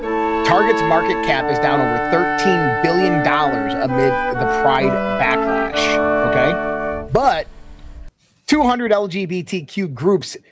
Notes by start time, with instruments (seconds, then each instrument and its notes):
0.00 bassoon A3, clarinet E4, oboe C#5, flute A5
1.36 bassoon D3, clarinet D4, oboe A4, flute F#5
2.98 bassoon D4
3.40 bassoon C#4
3.87 bassoon B3, oboe B4, flute G5
4.32 bassoon A3, oboe F#4, flute F#5
4.78 bassoon G3, oboe B4, flute E5
5.21 bassoon A3, clarinet C#4, oboe A4
5.46 oboe G4
5.71 bassoon D3, clarinet A3, oboe F#4, flute D5